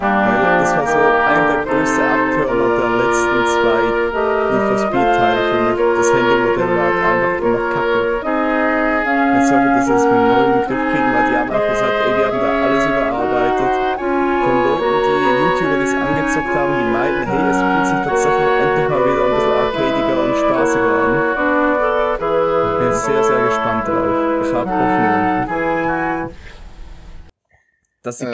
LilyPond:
<<
  \new Staff \with { instrumentName = "flute" } { \time 4/4 \tempo 4 = 73 g'4 ais'4 c''4 d''4~ | d''4 dis''4 f''8 dis''8 cis''4 | c''4 cis''4 dis''4 f''4 | fis''4 gis''4 dis''4 e''4 |
fis''4 gis''4 ais''4 gis''4~ | gis''4 fis''2 d''4 | e''8 d''8 cis''4 d''4 b'4 | cis''4 b'4 fis''4 gis''4 | }
  \new Staff \with { instrumentName = "oboe" } { \time 4/4 d'4 g'4 a'4 ais'4~ | ais'2 c''4 ais'4 | a'4 ais'4 gis'2 | ais'4 gis'4 c''4 cis''4 |
ais'8 c''8 cis''2.~ | cis''8 b'8 ais'4 cis''4 b'4~ | b'4 fis'2 e'4~ | e'2 a'4 gis'8 fis'8 | }
  \new Staff \with { instrumentName = "clarinet" } { \time 4/4 ais2 dis'4 f'4~ | f'4 g'4 f'2~ | f'2 dis'4 cis'4~ | cis'4 dis'4 gis'2 |
fis'4 f'4 fis'4. dis'8 | f'4 cis'4 fis'2 | e'2 d'8 a'8 gis'4 | a'4 e'4 dis'4 e'4 | }
  \new Staff \with { instrumentName = "bassoon" } { \time 4/4 g8 f8 dis8 d8 c4 ais,4 | ais4 a8 g8 a4 ais4 | f4 ais4 c'4 cis'4 | ais4 c'4 gis4 cis'4 |
dis'4 cis'8 b8 ais8 b8 cis'4 | cis4 fis4 ais4 b8 a8 | gis4 ais4 b4 e4 | a4 gis4 fis4 e4 | }
>>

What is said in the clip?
Weil das war so eigentlich der größte Abturner der letzten zwei Need for Speed Teile für mich. Das Handling-Modell war halt einfach immer kacke. Jetzt hoffe ich, dass sie das beim neuen im Griff kriegen, weil die haben auch gesagt, ey, wir haben da alles überarbeitet. Von Leuten, die YouTuber, die es angezockt haben, die meinten, hey, es fühlt sich tatsächlich endlich mal wieder ein bisschen arcadiger und spaßiger an. Ja. Bin sehr, sehr gespannt drauf. Ich habe Hoffnungen. Dass die ähm.